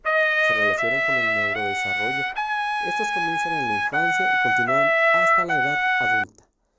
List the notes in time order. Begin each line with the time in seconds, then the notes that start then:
0.04 D#5
0.77 E5
1.55 F#5
2.35 G#5
3.92 F#5
4.67 E5
5.48 F#5